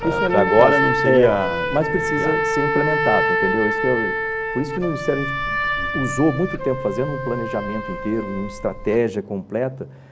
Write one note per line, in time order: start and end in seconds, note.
0.00 0.29 A#4
0.29 1.19 A4
1.21 1.80 B4
1.80 4.80 A4
4.81 6.58 D5
6.58 8.97 C5